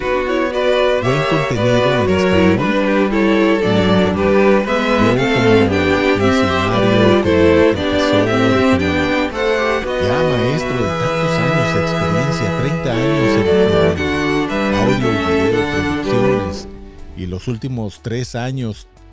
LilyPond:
<<
  \new Staff \with { instrumentName = "violin" } { \time 4/4 \tempo 4 = 116 b'8 cis''8 d''4 e''4 d''4 | cis''4 b'4 cis''4 d''4 | b'4 e''4 f''4 g''4 | e''4 d''4 c''4 d''4 |
e''4 g''4 fis''4 dis''4~ | dis''8 e''2.~ e''8~ | e''4 cis''4 d''4 fis''4 | e''8 fis''16 g''16 e''4 fis''4 b'4 | }
  \new Staff \with { instrumentName = "violin" } { \time 4/4 fis'4 b'4 cis''4 b'4 | ais'4 b'8 g'8 a'2 | g'4 b'4 a'4 g'4~ | g'8 c''8 b'4 a'4 g'4~ |
g'2 c''4 b'4~ | b'1~ | b'4 a'4. g'8 fis'4 | b'4 a'2 g'4 | }
  \new Staff \with { instrumentName = "viola" } { \time 4/4 dis'16 d'16 e'8 fis'4 g'4 fis'4~ | fis'8 e'8 d'4 e'4 d'4~ | d'4 b4 c'4 d'4 | c'8 g'4 f'8 e'4 d'4 |
c'4 d'4 a'8 g'8 fis'4~ | fis'4 gis'2.~ | gis'4 e'4 a4 d'4~ | d'4 cis'4 d'2 | }
  \new Staff \with { instrumentName = "cello" } { \time 4/4 b2 ais4 b4 | fis4 g2 fis4 | g4 gis4 a4 b4 | c'4 g4 a4 b4 |
c'4 b4 a4 b4 | b,4 e2.~ | e4 a8 g8 fis8 e8 d4 | g4 a4 d4 g4 | }
>>